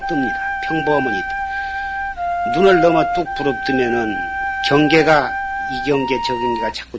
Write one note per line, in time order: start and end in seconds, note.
0.00 2.15 G5
2.15 3.24 F5
3.24 5.91 G5
5.91 6.72 A#5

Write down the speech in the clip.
뜹니다. 평범하니 눈을 너무 뚝 부릅뜨면은 경계가 이 경계 저 경계가 자꾸